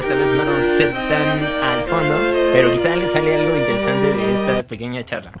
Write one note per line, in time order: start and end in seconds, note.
0.00 0.47 D#4
0.00 0.45 G4
0.00 0.92 A#4
0.00 1.86 G5
0.45 0.91 D4
0.45 0.92 F4
0.91 1.37 C4
0.91 1.86 D#4
0.91 1.39 D#5
1.40 1.87 A#3
1.40 1.85 D5
1.85 2.77 A3
1.85 3.69 F4
1.85 2.75 C5
1.85 2.33 F5
2.33 2.78 D#5
2.75 3.67 A#3
2.75 4.60 A#4
2.75 4.16 D5
3.67 4.60 G3
3.67 4.60 G4
4.17 4.60 D#5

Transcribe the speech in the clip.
Esta vez no lo vamos a hacer tan al fondo, pero quizá sale algo interesante de esta pequeña charla.